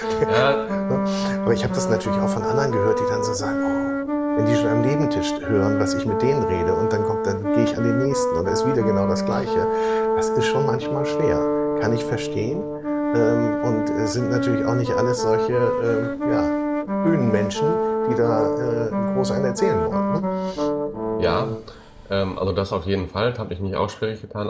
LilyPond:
\new Staff \with { instrumentName = "bassoon" } { \time 4/4 \tempo 4 = 89 a4 g4. fis8 g8 a8 | b4 cis'4 d'2 | cis'4 a2 d'8 cis'8 | b8 a8 g4 a2 |
d2. d'4~ | d'4 cis'4 b8 a8 b8 cis'8 | d'4 g4 a4 d4 | g4 a8 g8 fis8 d8 a,4 | }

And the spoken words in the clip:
Ja. Aber ich habe das natürlich auch von anderen gehört, die dann so sagen, oh, wenn die schon am Nebentisch hören, was ich mit denen rede, und dann kommt, dann gehe ich an den nächsten und da ist wieder genau das Gleiche. Das ist schon manchmal schwer. Kann ich verstehen. Ähm, und sind natürlich auch nicht alles solche, ähm, ja, Bühnenmenschen, die da äh, groß einen erzählen wollen. Ne? Ja, ähm, also das auf jeden Fall, habe ich mich auch schwierig getan.